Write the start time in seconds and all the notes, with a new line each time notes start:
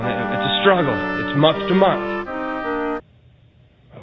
0.00 G3 A#3 D4 G4
0.73 F#3 D4 A4 D5
1.49 G3 G4 A#4
1.88 F4 A4
2.24 C4 D#4 G4 D#5
2.61 A#3 D4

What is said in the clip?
and it, it's a struggle. It's month to month, but